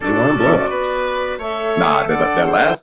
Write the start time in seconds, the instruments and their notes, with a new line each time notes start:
0.00 bassoon D4, clarinet F#4, oboe A4, flute D5
0.34 bassoon C#4
0.69 bassoon B3, oboe B4
1.38 bassoon A3, clarinet A4, oboe C#5, flute E5
2.08 bassoon D3, oboe D5, flute F#5
2.46 oboe C5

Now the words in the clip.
they weren't uh, blowouts. Nah, that that last